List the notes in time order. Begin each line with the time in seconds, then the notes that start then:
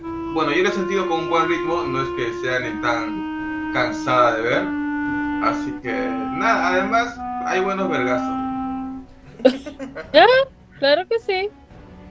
0.00 E4
0.65 F4
2.59 D#4
4.51 D4
5.81 C4
7.13 B3
7.76 C4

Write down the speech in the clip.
bueno, yo lo he sentido con un buen ritmo, no es que sea ni tan cansada de ver. Así que nada, además hay buenos vergazos. claro que sí.